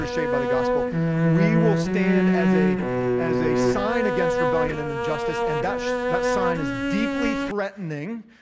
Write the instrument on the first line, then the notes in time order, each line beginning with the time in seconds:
cello
0.00 B3
0.92 E3
1.85 F#3
2.81 B2
3.75 B3
4.70 A#3
5.64 B3
6.55 C#4